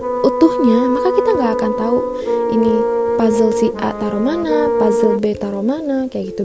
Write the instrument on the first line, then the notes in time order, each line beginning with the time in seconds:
bassoon
0.00 B3
2.24 A#3
3.72 G#3
4.46 A#3